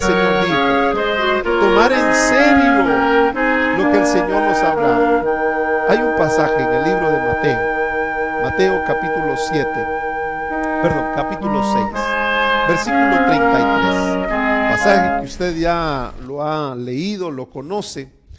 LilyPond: <<
  \new Staff \with { instrumentName = "flute" } { \time 4/4 \tempo 4 = 126 fis''4 f''4 dis''4 cis''4 | dis''4 f''4 g''4 gis''4~ | gis''4 g''4 f''4 g''4~ | g''1~ |
g''1~ | g''1 | ais''4 gis''2 f''4~ | f''4 dis''2 f''4 | }
  \new Staff \with { instrumentName = "oboe" } { \time 4/4 cis''2 c''4 ais'4 | gis'2 ais'4 gis'4 | ais'1~ | ais'1~ |
ais'1~ | ais'1~ | ais'4 c''2 gis'4 | ais'2 gis'2 | }
  \new Staff \with { instrumentName = "clarinet" } { \time 4/4 ais'4 gis'4. fis'8 f'4 | dis'4 cis'2 dis'4 | ais4 dis'4 d'4 dis'4~ | dis'1~ |
dis'1~ | dis'1~ | dis'2. cis'4~ | cis'2 c'4 gis4 | }
  \new Staff \with { instrumentName = "bassoon" } { \time 4/4 fis4 cis'4 gis4 ais4 | c'4 cis'4 ais4 c'4 | d'4 dis'4 ais4 dis4~ | dis1~ |
dis1~ | dis2 dis'2 | g4 gis2 cis'8 c'8 | ais8 gis8 fis4 gis4 cis4 | }
>>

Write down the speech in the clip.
Señor dijo. Tomar en serio lo que el Señor nos ha hablado. Hay un pasaje en el libro de Mateo Mateo capítulo 7, perdón, capítulo 6, versículo 33. Pasaje que usted ya lo ha leído, lo conoce,